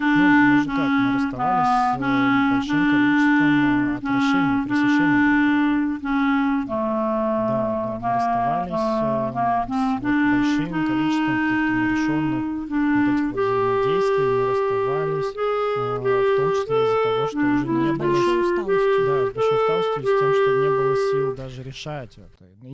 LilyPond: \new Staff \with { instrumentName = "clarinet" } { \time 4/4 \tempo 4 = 90 d'4 cis'4 b4 cis'4 | d'2 cis'4 d'4~ | d'4 cis'4 a2 | ais4 a4 ais8 c'8 d'4 |
dis'2. d'4 | g'2. gis'4 | g'4 a'4 d'8 e'8 f'4 | g'4 a'4 g'2 | }